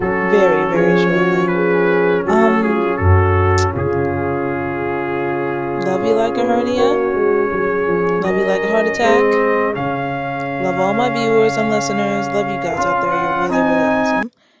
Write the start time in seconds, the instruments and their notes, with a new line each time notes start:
0.00 tuba F#3, trombone C#4, horn F#4, trumpet A4
0.73 tuba F3, horn G#4, trumpet C#5
1.12 horn F#4
1.47 trumpet B4
1.54 horn G#4
2.24 tuba F#3, horn F#4, trumpet A4
2.63 horn F4, trumpet G#4
2.97 tuba F#2, horn F#4, trumpet A4
3.72 tuba C#3, horn F4, trumpet G#4
6.00 tuba C#4
6.34 tuba B3
6.75 tuba A#3, horn F#4, trumpet C#5
7.13 tuba G#3
7.50 tuba F#3, horn G#4
7.87 tuba F3
8.23 tuba F#3, horn A#4, trumpet D#5
8.99 tuba G#3, trombone C4, horn G#4
9.73 tuba C#3, trombone C#4, trumpet F5
12.76 tuba C#4, trombone F4
13.11 trumpet F#5
13.49 tuba C4, trombone D#4, trumpet G#5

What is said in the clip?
very, very shortly. Um, love you like a hernia. Love you like a heart attack. Love all my viewers and listeners. Love you guys out there. You're really, really awesome.